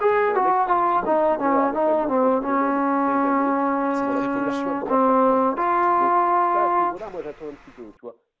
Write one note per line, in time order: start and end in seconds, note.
0.00 0.35 G#4
0.35 0.68 F#4
0.68 1.02 F4
1.05 1.39 D#4
1.39 1.73 C#4
1.73 2.08 D#4
2.08 2.41 C4
2.41 4.86 C#4
4.88 5.56 C4
5.56 6.96 F4